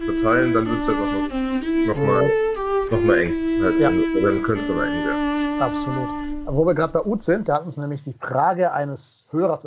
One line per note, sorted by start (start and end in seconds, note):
0.00 0.65 E4
0.65 1.30 D4
1.30 1.62 C4
1.62 1.94 E4
1.96 2.55 A4
2.55 2.88 G4
2.92 3.25 F4
3.26 4.54 E4
4.54 6.50 D4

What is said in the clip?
verteilen, dann wird es halt nochmal noch mal, mhm noch mal eng. Halt, ja. Dann könnte es aber eng werden. Absolut. Aber wo wir gerade bei Ut sind, da hat uns nämlich die Frage eines Hörers